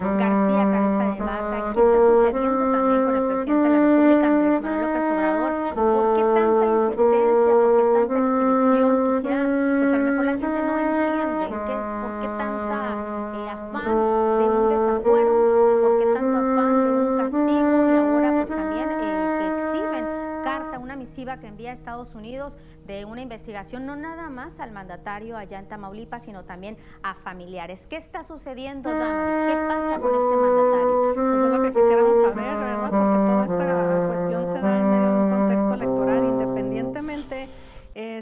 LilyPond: \new Staff \with { instrumentName = "bassoon" } { \time 4/4 \tempo 4 = 52 g4 gis8 ais8 c'4 d'4 | dis'4 a4 ais4 c'4 | cis'4 dis'4 gis2 | a4 ais4 c'4 d'4 |
dis'2 dis2~ | dis1~ | dis4 dis'4 b4 c'8 ais8 | gis8 g8 f4 g4 c4 | }